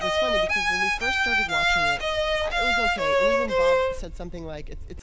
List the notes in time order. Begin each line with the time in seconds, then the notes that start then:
0.00 D#5
0.49 G#5
1.00 G5
1.48 F5
2.00 D#5
2.51 F5
2.97 C#5
3.48 C5